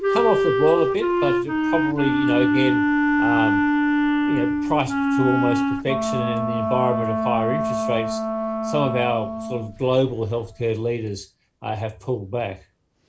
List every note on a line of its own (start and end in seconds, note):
0.00 0.97 G4
0.98 1.45 F4
1.45 1.93 D#4
1.94 4.84 D4
4.85 5.82 C#4
5.85 9.72 A3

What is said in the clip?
Come off the boil a bit, but probably, you know, again, um, you know, priced to almost perfection in the environment of higher interest rates, some of our sort of global healthcare leaders uh, have pulled back.